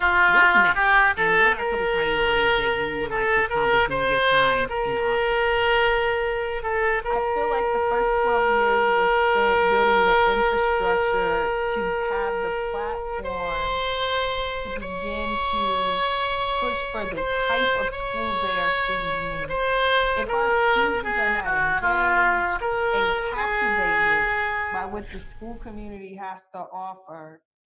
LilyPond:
\new Staff \with { instrumentName = "oboe" } { \time 4/4 \tempo 4 = 77 f'4 g'8 a'8 ais'2 | a'8 ais'8 c''4 ais'2~ | ais'8 a'8 ais'2.~ | ais'1~ |
ais'4 c''2 cis''4~ | cis''2 c''4 cis''4~ | cis''4 c''4 ais'4 gis'8 fis'8 | f'4 ais'4 gis'2 | }